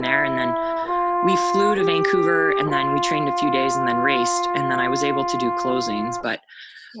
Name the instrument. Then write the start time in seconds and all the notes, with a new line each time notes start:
trombone
0.00 E4
0.86 F4
1.77 G4
2.69 F4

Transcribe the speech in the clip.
there. And then we flew to Vancouver, and then we trained a few days, and then raced. And then I was able to do closings, but